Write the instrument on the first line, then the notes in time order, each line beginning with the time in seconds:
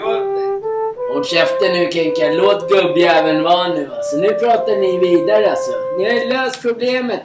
horn
0.02 G4
0.61 A4
0.96 B4
1.28 C5
1.94 B4
2.58 C5
3.89 D5
4.50 C5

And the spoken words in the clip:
Vad- Håll käften nu Kenka, låt gubbjäveln vara nu alltså. Nu pratar ni vidare alltså. Ni har ju löst problemet.